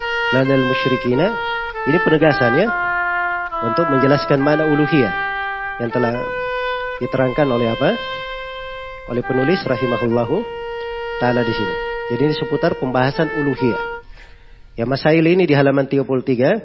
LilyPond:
\new Staff \with { instrumentName = "oboe" } { \time 4/4 \tempo 4 = 137 ais'4 c''4. ais'4. | a'4 g'4 f'2 | e'2 g'2~ | g'4. a'8 b'2 |
c''1~ | c''4 g'4 c''4 ais'4~ | ais'1~ | ais'2 a'4 ais'4 | }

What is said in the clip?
ladal musyrikina ini penegasannya untuk menjelaskan mana uluhiyah yang telah diterangkan oleh apa? Oleh penulis rahimahullahu taala di sini. Jadi ini seputar pembahasan uluhiyah. Ya masail ini di halaman 33